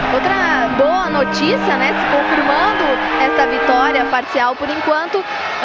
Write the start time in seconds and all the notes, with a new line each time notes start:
0.00 G#3 C4 D#4 G#4
1.03 G3 D#4 A#4
2.05 G#3 G#4 C5
3.09 D#3 G4 A#4
3.60 C#4